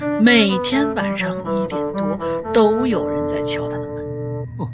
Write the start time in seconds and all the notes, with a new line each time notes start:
0.00 D4
0.24 C#4
0.48 B3
0.71 A3
0.97 G3
1.18 F#3
1.43 E3
1.70 D3
1.92 G3
2.18 E3
2.42 A3
2.88 D3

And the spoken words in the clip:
每天晚上一点多都有人在敲他的门。